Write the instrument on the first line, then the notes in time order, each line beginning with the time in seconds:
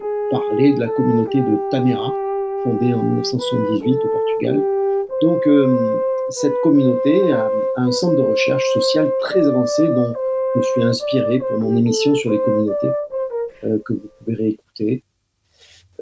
horn
0.00 G#4
0.84 A4
1.26 G4
3.37 B4
3.81 A4
4.43 G4
5.09 C5
6.36 B4
6.74 C5
7.83 B4
8.03 C5
9.30 D5
10.14 C5
10.99 D5
11.40 C5
11.61 G4
11.85 A4
12.25 C5
12.67 D5
13.10 C5
13.30 A#4